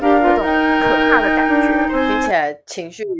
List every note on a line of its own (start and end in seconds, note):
0.00 0.39 D4
0.00 0.21 G4
0.00 1.88 A#4
0.00 0.40 F5
0.21 0.41 F4
0.39 0.79 D#4
0.39 2.31 D#4
0.39 1.93 G5
0.79 1.18 D#3
1.18 1.47 D#4
1.47 1.87 D4
1.88 2.31 C4
1.88 2.28 C5
1.88 2.31 G#5